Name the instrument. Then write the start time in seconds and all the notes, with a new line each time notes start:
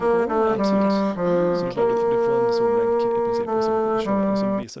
bassoon
0.00 A#3
0.28 A3
0.57 G3
1.15 F3
1.76 A#3
3.45 A3
4.04 G3